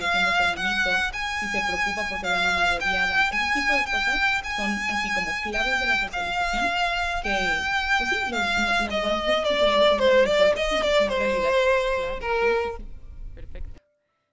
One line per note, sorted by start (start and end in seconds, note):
0.00 0.56 F5
0.56 1.11 F#5
1.13 2.23 G#5
2.23 2.79 F5
2.80 3.31 G5
3.31 3.86 G#5
3.86 4.41 G5
4.43 5.52 G#5
5.52 6.07 G5
6.12 7.23 F5
7.23 8.32 G5
8.32 8.88 F5
8.90 9.44 D#5
9.44 9.99 D5
9.99 10.26 C5
10.26 10.53 D5
10.56 10.82 D#5
10.82 11.08 D5
11.08 12.19 C5
12.21 12.76 A#4